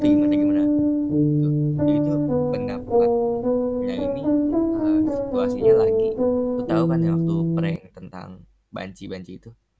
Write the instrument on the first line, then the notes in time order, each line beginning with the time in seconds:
tuba
0.00 D4
1.09 D3
1.78 D4
2.28 B3
2.90 A#3
3.42 B3
3.97 C#4
4.23 D4
4.52 E4
4.78 D#4
5.07 C#4
5.31 B3
5.61 A3
6.17 B3
6.67 E3